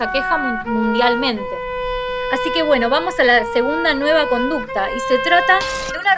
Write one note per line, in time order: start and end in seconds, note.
0.00 0.64 F#4
0.64 1.31 A#4
1.35 3.35 B4
3.36 4.00 A#4
4.00 4.66 B4
4.67 5.98 C5